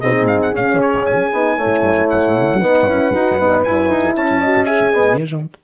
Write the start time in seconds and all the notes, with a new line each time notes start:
0.00 C4 D#4 G#4 D#5
0.27 F5
0.41 F#5
0.52 C#4 F5
0.80 C#5
1.05 G#5
1.32 B3 D#4
1.57 A3 E4 C#5
2.09 F#5
2.59 B3 D#4 B4
2.86 C#4 E4
3.13 D#4 F#4
3.39 B3 D#4
3.63 E4 G#5
3.89 D#4
4.15 C#4 C#5 A5
4.40 F#4 D#5
4.65 G#4 E5 G#5
4.93 B3 D#5